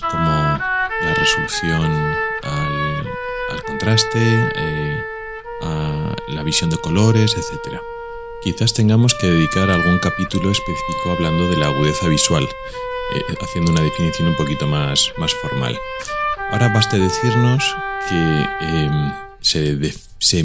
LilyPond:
\new Staff \with { instrumentName = "oboe" } { \time 4/4 \tempo 4 = 99 e'4 fis'8 a'4 gis'8 a'4 | cis''4 b'4 a'2~ | a'4 ais'2.~ | ais'2. d''4~ |
d''4 c''2.~ | c''4 b'4 c''2~ | c''4 b'4 c''8 d''8 g'4 | a'4 g'2. | }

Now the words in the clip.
como la resolución al, contraste, eh, a la visión de colores, etc. Quizás tengamos que dedicar algún capítulo específico hablando de la agudeza visual, eh, haciendo una definición un poquito más, más formal. Ahora basta decirnos que eh, se, se